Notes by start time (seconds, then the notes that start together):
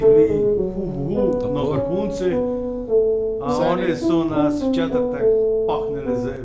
0.01 A3
0.27 G#3
0.56 F#3
1.14 B3
1.73 C#4
2.31 B3
2.87 A3
3.45 B3
4.01 E4
4.33 D4
4.60 C4
4.91 B3
5.18 A3
6.05 B3